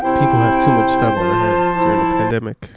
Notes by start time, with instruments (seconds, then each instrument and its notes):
0.00 bassoon C3, clarinet E4, oboe C5, flute G5
1.15 bassoon F3, clarinet F4, flute A5
1.74 clarinet E4